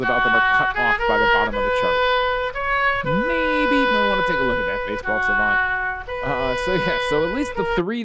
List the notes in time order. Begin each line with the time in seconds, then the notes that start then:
0.02 F#4
0.74 G#4
0.98 A#4
1.52 B4
2.54 C#5
3.04 B4
5.03 F#4
6.07 B4
7.55 A#4